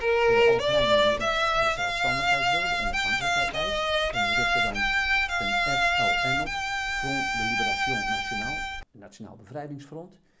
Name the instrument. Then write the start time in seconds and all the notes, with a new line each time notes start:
violin
0.00 A#4
0.59 D5
1.20 E5
1.76 F5
2.93 G5
3.21 F5
3.53 D#5
4.13 F5
4.74 G5
5.28 F5
6.45 G5